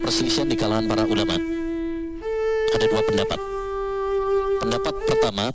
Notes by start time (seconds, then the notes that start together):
0.00 E4
2.21 A4
3.35 G4
5.01 A4